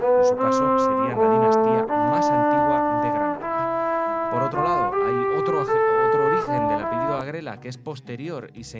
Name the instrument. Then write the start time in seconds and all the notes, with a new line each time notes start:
trombone
0.00 B3
0.36 C4
1.14 A3
1.88 D4
3.40 E4
4.54 F4
4.92 G4
5.67 A4
6.46 D4
6.80 E4